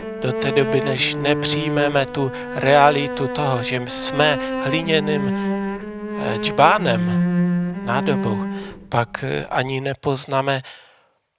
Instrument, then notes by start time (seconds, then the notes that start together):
cello
0.00 A3
0.97 D3
1.94 B3
3.87 C4
4.83 G3
5.80 G#3
6.78 F3
7.73 G3